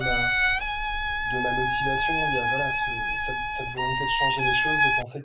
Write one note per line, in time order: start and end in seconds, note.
0.00 0.60 F#5
0.60 3.76 G#5
3.77 4.38 A#5
4.38 5.01 G#5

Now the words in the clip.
ma de ma motivation, il y a voilà ce, cette, cette, volonté de changer les choses, de penser